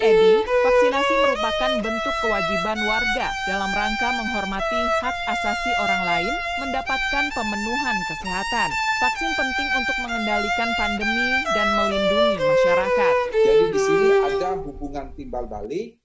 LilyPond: \new Staff \with { instrumentName = "violin" } { \time 4/4 \tempo 4 = 131 a'4 b'4 cis''4 dis''4 | e''2 fis''4 g''4~ | g''2 e''4 f''4~ | f''2. g''4 |
a''2 ais''4 a''4 | g''2 f''2 | g''4 e''4 d''4 c''4 | b'4 a'4 g'2 | }